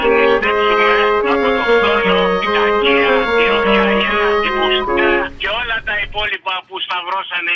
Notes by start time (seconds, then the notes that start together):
0.00 A#3 C#4 G4 C#5
0.39 G#3 G#4 C5 D#5
1.22 C#4 C#5 F5
1.40 C4
1.64 A#3 A#4
1.80 G#3
2.03 F#3 D#5
2.42 G#3 G#4 C5
2.81 C#4 C#5 F5
3.06 C4
3.24 A#3 A#4
3.46 G#3
3.63 G3 E5
3.87 D#5
4.07 G#3 G#4
4.44 F#4 C5
4.86 C#3 F4 G#4 C#5